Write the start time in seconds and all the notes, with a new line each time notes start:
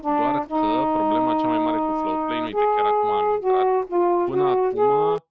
0.00 D4
0.47 D#4
2.51 G#4
3.39 F#4
3.87 F4
4.30 F#4
4.73 G#4